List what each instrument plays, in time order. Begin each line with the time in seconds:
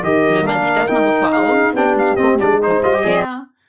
0.00 tuba D#3, trombone G4, horn A#4, trumpet D#5
0.42 tuba A#3, trombone D4, trumpet F5
0.87 tuba D#4, trombone D#4, trumpet G5
1.31 horn G#4, trumpet F5
1.72 tuba B3, trombone D4, horn G4, trumpet G5
1.98 trumpet F5
2.16 tuba C4, trombone C4, trumpet D#5
2.39 tuba G#3, trombone D4, trumpet D5
2.61 trombone D#4, horn C5, trumpet C5
2.82 tuba G3, trombone F4, trumpet D#5
2.93 trombone G4
3.03 tuba F3, trombone G#4, horn D5